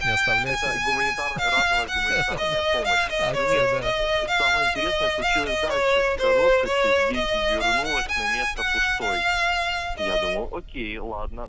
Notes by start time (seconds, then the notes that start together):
0.00 G5
0.45 G#5
1.37 F5
1.87 F#5
2.37 D#5
2.85 F5
3.09 D#5
3.33 C#5
3.81 D#5
4.27 F5
4.75 D#5
5.22 F5
5.46 D#5
5.69 C#5
6.18 C5
6.65 C#5
7.14 D#5
7.60 F5
7.84 F#5
8.08 G#5
8.56 F#5
9.00 F5
9.97 D#5